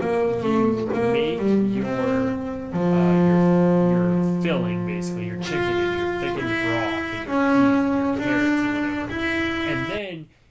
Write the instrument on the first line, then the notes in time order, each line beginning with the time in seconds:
double bass
0.00 A#3
0.43 A3
0.93 A#3
1.38 G3
1.83 C4
2.72 F3
5.45 F4
6.37 E4
7.26 C#4
8.17 D4
9.10 E4